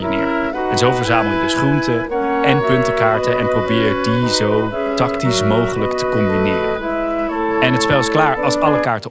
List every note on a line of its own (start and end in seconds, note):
0.00 0.53 C#4
0.00 0.52 E4
0.00 0.52 A#4
0.00 0.52 E5
0.52 1.04 D#4
0.52 1.04 F#4
0.52 2.09 B4
0.52 1.04 F#5
1.04 2.07 E4
1.04 2.08 E4
1.04 2.08 G#5
2.07 3.11 A#3
2.07 2.60 C#4
2.07 3.11 C#5
2.07 2.61 F#5
2.60 4.68 F#4
2.60 3.14 E5
3.11 3.62 B3
3.11 5.20 B4
3.11 3.66 D#5
3.62 4.15 C#4
3.62 4.19 C#5
4.20 4.71 D#4
4.20 4.71 B4
4.70 5.23 C#4
4.70 5.22 G#4
4.70 5.75 E5
5.22 5.75 F#3
5.22 6.78 F#4
5.22 5.75 A#4
5.75 6.26 B3
5.75 7.30 B4
5.75 6.80 D#5
6.26 6.77 A3
6.77 7.29 G#3
6.77 8.34 E4
6.77 7.28 E5
7.28 8.33 A3
7.28 8.60 A4
7.28 8.32 C#5
8.33 8.85 B3
8.33 8.85 D4
8.33 8.85 D5
8.65 8.85 G#4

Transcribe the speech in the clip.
je neer. En zo verzamel je dus groenten en puntenkaarten en probeer die zo tactisch mogelijk te combineren. En het spel is klaar als alle kaarten